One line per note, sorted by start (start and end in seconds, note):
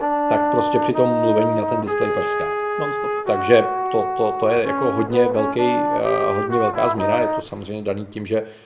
0.00 0.92 D4
0.92 1.85 D#4
1.86 3.25 G#4
3.25 4.63 F#4
4.63 5.10 C#4
5.10 5.33 B3
5.34 5.56 C#4
5.56 6.03 D4
6.04 6.50 G4
6.50 6.74 F#4
6.74 6.97 E4
6.97 7.44 D#4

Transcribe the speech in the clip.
tak prostě při tom mluvení na ten displej prská. Non-stop. Takže to, to, to je jako hodně, velký, eh, hodně velká změna. Je to samozřejmě daný tím, že